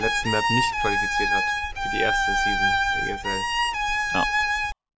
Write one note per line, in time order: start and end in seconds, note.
0.00 0.24 G#5
0.24 0.72 A#5
0.72 1.72 G#5
1.75 3.23 G5
3.23 3.73 A#5
3.73 4.72 G#5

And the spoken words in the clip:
letzten Map nicht qualifiziert hat für die erste Season der ESL. Ja.